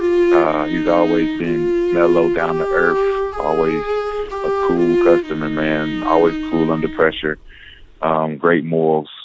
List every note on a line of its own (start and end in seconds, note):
0.00 0.46 F4
0.46 1.41 D#4
1.45 2.38 F4
2.38 3.32 G4
3.32 4.28 G#4
4.30 4.77 G4
4.77 5.23 F4
5.23 7.13 D#4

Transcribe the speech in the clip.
Uh, he's always been mellow, down to earth, always a cool customer, man. Always cool under pressure. Um, great morals.